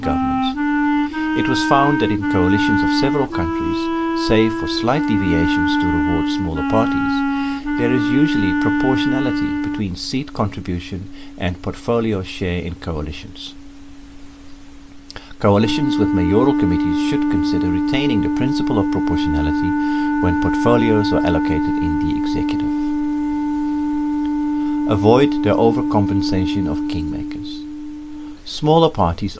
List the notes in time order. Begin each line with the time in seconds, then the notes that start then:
0.00 C4
0.54 D4
1.10 D#4
2.18 D4
3.29 E4
4.90 D4
6.52 C#4
7.63 D4
9.81 C#4
15.54 D4